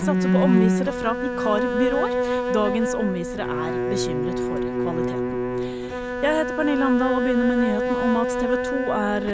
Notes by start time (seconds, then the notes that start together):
0.00 F#3
0.84 B3
3.37 B2
5.89 B3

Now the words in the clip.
satse på omvisere fra vikarbyråer. Dagens omvisere er bekymret for kvaliteten. Jeg heter Pernille Amdal og begynner med nyheten om at TV 2 er